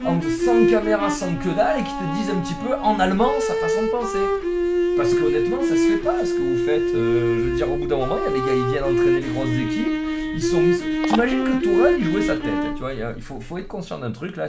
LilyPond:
\new Staff \with { instrumentName = "viola" } { \time 4/4 \tempo 4 = 150 c'8 e'8 f'4 e'8 d'8 cis'4~ | cis'1 | a'2 g'4 f'4~ | f'2 e'4 f'4~ |
f'1 | g'2 f'4 dis'4~ | dis'2 f'4 dis'4 | c'4 f'4 dis'4 d'4 | }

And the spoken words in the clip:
sans caméra, sans que dalle, et qui te disent un petit peu en allemand sa façon de penser. Parce qu'honnêtement, ça se fait pas ce que vous faites. Euh, je veux dire, au bout d'un moment, il y a les gars, ils viennent entraîner les grosses équipes. Ils sont mis. T'imagines que Tourelle, il jouait sa tête. Tu vois, il, faut être conscient d'un truc là.